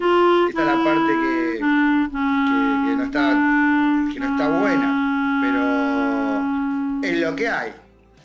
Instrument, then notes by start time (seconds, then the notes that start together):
clarinet
0.00 F4
0.52 E4
1.57 D4
2.10 C#4
3.11 D4
4.15 C#4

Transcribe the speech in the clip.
Esta es la parte que, que, no está, que no está buena, pero es lo que hay.